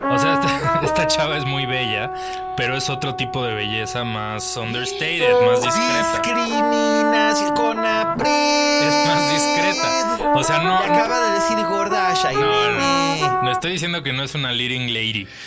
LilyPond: \new Staff \with { instrumentName = "trombone" } { \time 4/4 \tempo 4 = 141 cis'4. e'8 dis'4 fis'4~ | fis'1~ | fis'1~ | fis'16 b4 e'2 d'8.~ |
d'2~ d'16 e'4 d'8.~ | d'2. e'4 | d'8 e'8 fis'8 d'8 e'2 | fis'4 gis'4 cis'4 fis'4 | }